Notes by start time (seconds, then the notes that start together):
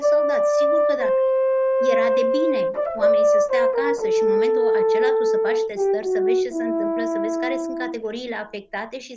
0.00 D5
0.99 C5
2.75 D5
2.85 E5
3.00 D5
3.49 C5
3.73 A#4
3.99 A4
5.75 G4
6.01 F#4
6.50 E4